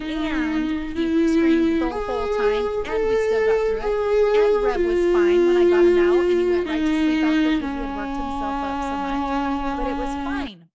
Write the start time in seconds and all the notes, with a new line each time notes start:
0.00 D#4
0.95 E4
1.90 G#4
2.88 A4
3.81 G#4
4.74 F4
6.65 D#4
7.61 C#4